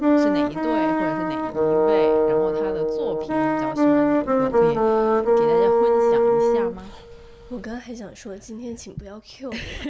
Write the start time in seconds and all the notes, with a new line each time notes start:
0.00 D4
0.54 D#4
1.53 D#3
3.27 D#4
3.75 D4
4.26 C4
4.51 A#3
4.74 A3
5.24 A#3